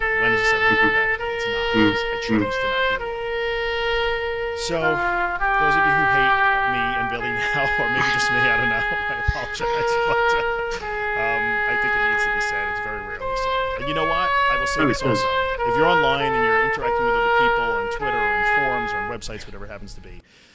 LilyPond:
\new Staff \with { instrumentName = "oboe" } { \time 4/4 \tempo 4 = 100 a'2 ais'2 | c''4 ais'2. | f'4 g'2. | gis'1 |
ais'2 gis'2~ | gis'2 c''4 cis''4~ | cis''4 c''4 ais'4 a'4 | ais'2 gis'2 | }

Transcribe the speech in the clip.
when is this ever going Mm-hmm. to get better? Well, it's not Mm. because I chose to not do the work. So, those of you who hate uh, me and Billy now, or maybe just me, I don't know. I apologize, but uh, um, I think it needs to be said. It's very rarely said. And you know what? I will say No, this also: if you're online and you're interacting with other people on Twitter or in forums or on websites, whatever it happens to be,